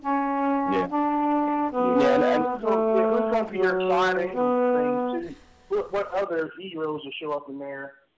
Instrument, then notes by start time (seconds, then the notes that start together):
saxophone
0.00 C#4
0.88 D4
1.71 B3
2.58 A3
3.48 F#3
4.34 B3